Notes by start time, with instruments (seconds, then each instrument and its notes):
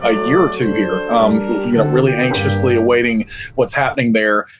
0.00 double bass F#3, horn A3 A4, oboe D5
0.58 horn D4, oboe C5
1.16 double bass G3, oboe A#4
1.46 horn G4
1.72 double bass D3, horn C4 F#4, oboe A4
2.05 horn A#3, oboe G4
2.33 double bass G2, horn D4